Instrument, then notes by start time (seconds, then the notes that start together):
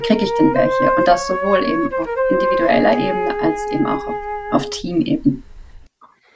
flute
0.00 A#4
0.54 C5
1.09 C#5
1.91 C5
2.05 A#4
2.15 C5
2.68 G#4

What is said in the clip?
kriege ich denn welche? Und das sowohl eben auf individueller Ebene als eben auch auf, auf Teamebene.